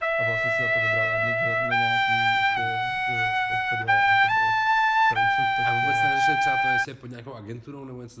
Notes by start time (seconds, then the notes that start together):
0.01 E5
1.71 G5
2.55 F#5
3.86 G5
4.29 A5
5.15 G5